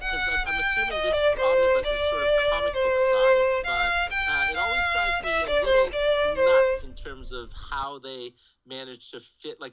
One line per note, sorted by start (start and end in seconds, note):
0.00 0.45 F#5
0.45 0.90 G5
0.90 1.12 D#5
1.12 1.35 D5
1.37 1.82 C5
1.83 2.73 D5
2.73 3.63 C5
3.63 4.09 F5
4.10 4.54 G5
4.54 5.22 F5
5.23 5.46 E5
5.47 5.64 D5
5.64 5.87 C5
5.92 6.35 D5
6.35 6.80 C5